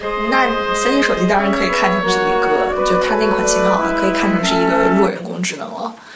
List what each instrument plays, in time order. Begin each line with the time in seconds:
0.00 bassoon G#3, clarinet G#4, oboe C5, flute D#5
1.35 bassoon C#4, oboe C#5, flute E5
1.67 bassoon B3
2.02 bassoon A#3, clarinet F#4, flute F#5
2.70 bassoon B3, flute D5
2.77 oboe B4
3.06 bassoon A3, flute C#5
3.41 flute D5
3.73 bassoon G#3, clarinet E4, flute E5
4.41 bassoon A3, clarinet C#4, oboe A4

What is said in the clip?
那三星手机当然可以看成是一个，就它那款型号啊，可以看成是一个弱人工智能了。